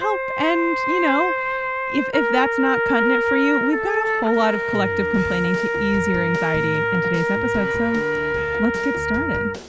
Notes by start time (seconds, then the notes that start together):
0.00 C5
2.13 A#4
3.72 A4
4.26 A#4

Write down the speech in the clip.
help. And, you know, if, if that's not cutting it for you, we've got a whole lot of collective complaining to ease your anxiety in today's episode. So let's get started.